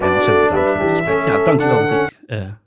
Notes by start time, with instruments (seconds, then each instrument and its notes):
0.00 tuba B3, trombone D4, horn F#4, trumpet D5
0.26 tuba A3
0.51 tuba G3, horn B4, trumpet E5
0.78 tuba E3, horn G4
1.05 tuba A3, trombone C#4, horn A4
1.55 tuba D3, trombone D4, trumpet F#5
1.88 trombone C#4